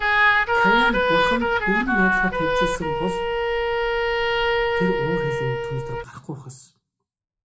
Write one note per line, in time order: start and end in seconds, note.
0.00 0.46 G#4
0.47 0.92 A#4
0.92 1.39 B4
1.40 1.60 A#4
1.60 1.83 G#4
1.86 2.31 F#4
2.31 2.78 B4
2.81 6.04 A#4